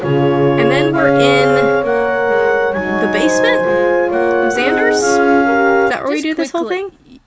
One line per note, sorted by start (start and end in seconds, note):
0.00 0.94 C#3
0.00 0.91 F4
0.00 0.95 G#4
0.00 0.92 C#5
0.92 1.39 C#4
0.92 1.84 G#4
0.92 3.20 C#5
0.92 1.83 F5
1.40 1.84 C4
1.84 2.29 A#3
1.84 2.74 A#4
1.84 2.73 F#5
2.29 2.74 G#3
2.73 3.65 F#3
2.73 3.64 D#4
2.73 4.09 G#5
3.20 4.08 C5
3.64 4.11 G#3
3.64 4.55 F4
4.08 4.56 A#3
4.08 4.54 C#5
4.08 5.01 F#5
4.55 5.02 C4
4.55 5.01 D#4
4.55 5.45 G#4
5.01 5.91 C#4
5.01 5.46 F4
5.01 5.91 F5
5.45 5.91 G4
5.45 5.91 A#4